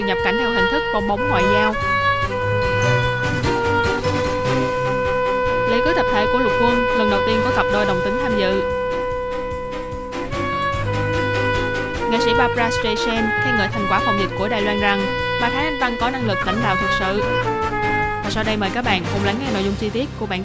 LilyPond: \new Staff \with { instrumentName = "oboe" } { \time 4/4 \tempo 4 = 105 ais'2 b'4 cis''4 | b'2 ais'4 b'4~ | b'1~ | b'1~ |
b'2 cis''4 b'4~ | b'4 ais'4 b'8 ais'8 gis'4 | cis''4 b'2.~ | b'8 cis''16 dis''16 cis''4 b'8 a'8 gis'4 | }